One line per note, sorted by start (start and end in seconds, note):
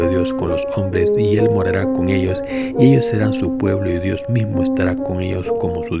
0.00 0.44 C4
0.47 0.92 C#4
0.92 1.37 G#3
1.37 1.80 A#3
1.80 2.26 C4
2.27 2.50 C#4
2.50 2.72 C4
2.74 3.19 A#3
3.19 3.62 C4
3.62 4.52 C#4
4.52 4.97 C4
4.97 5.43 C#4
5.45 5.90 A#3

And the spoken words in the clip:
de Dios con los hombres, y Él morará con ellos, y ellos serán su pueblo, y Dios mismo estará con ellos como su